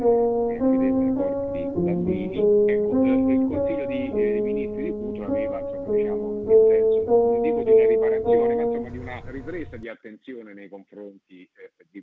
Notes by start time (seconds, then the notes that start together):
0.00 A#3
0.60 C4
1.16 C#4
1.75 F3
2.06 F#3
2.36 G#3
2.91 C4
3.52 C#4
4.11 G#3
5.27 C#4
5.86 G#3
6.47 A3
7.07 A#3
7.65 A3
8.24 A#3